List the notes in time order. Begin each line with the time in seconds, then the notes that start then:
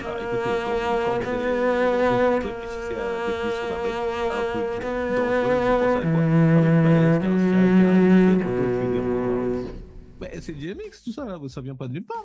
0.00 A#3
1.24 B3
2.41 A#3
4.82 B3
6.02 E3
7.21 F#3
8.43 B2